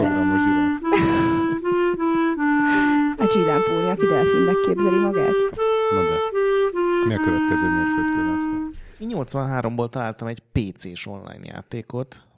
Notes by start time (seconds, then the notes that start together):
0.00 D4
0.81 E4
1.61 F4
1.96 E4
2.35 D4
3.17 A4
3.97 G4
4.74 F4
5.10 G4
5.56 A4
6.32 G4
6.72 F4
7.12 D#4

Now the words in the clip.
hologramos zsiráf. A Csillampóni, aki delfinnek képzeli magát. Na de. Mi a következő mérföldkő, László? Én 83-ból találtam egy PC-s online játékot.